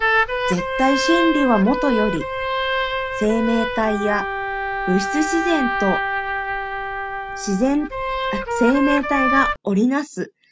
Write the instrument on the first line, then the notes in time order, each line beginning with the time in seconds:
oboe
0.00 A4
0.28 B4
0.56 C5
1.65 B4
2.19 C5
3.28 B4
3.83 G4
7.90 C5
8.46 A#4
8.73 C5
9.02 D5